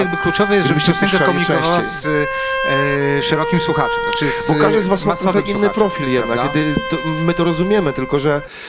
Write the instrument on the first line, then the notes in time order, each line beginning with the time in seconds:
oboe
0.01 G4
2.02 C5
2.99 A#4
5.00 C5